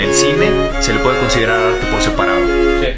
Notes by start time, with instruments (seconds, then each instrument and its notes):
0.00 cello C#3, viola F4, violin G#4 C#5
0.32 viola F#4, violin D#5
0.71 cello C#4, viola G#4, violin C#5 F5
1.08 cello C4
1.42 cello A#3, viola F#4, violin F#5
1.79 cello C4, viola D#4, violin D#5
2.14 cello C#4, viola F4, violin C#5 F5
2.46 violin G#4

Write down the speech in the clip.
el cine se le puede considerar arte por separado. Sí.